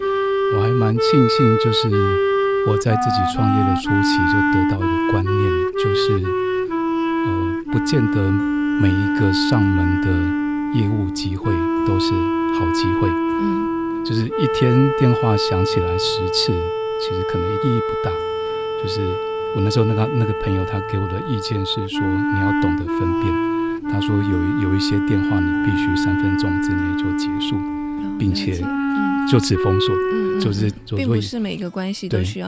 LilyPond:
\new Staff \with { instrumentName = "clarinet" } { \time 4/4 \tempo 4 = 63 g'4 a'4 g'4 b8 c'8 | d'4 e'8 fis'8 g'8 fis'8 e'4 | d'1 | e'2. a'4~ |
a'1~ | a'2. d'4 | e'4 d'2.~ | d'2 cis'4 fis'4 | }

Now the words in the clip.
我还蛮庆幸，就是。我在自己创业的初期就得到一个观念，就是，呃，不见得每一个上门的业务机会都是好机会。嗯，就是一天电话响起来十次，其实可能意义不大。就是我那时候那个那个朋友他给我的意见是说，你要懂得分辨。他说有有一些电话你必须三分钟之内就结束。并且，嗯，就此封锁，嗯，嗯，就是，并不是每一个关系都需要。